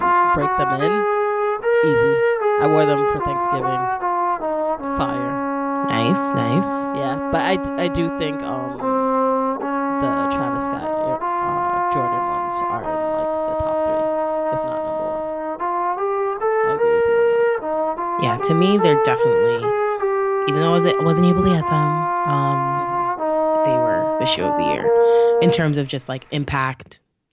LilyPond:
\new Staff \with { instrumentName = "trombone" } { \time 4/4 \tempo 4 = 75 f'8 fis'8 gis'4 ais'4 gis'4 | f'8 fis'8 f'8 dis'8 cis'2~ | cis'2. c'4 | cis'4. dis'8 f'2 |
dis'2.~ dis'8 f'8 | g'8 a'8 ais'4 dis'8 f'8 g'8 a'8 | ais'8 gis'8 g'2 f'4~ | f'4 dis'4. d'8 ais4 | }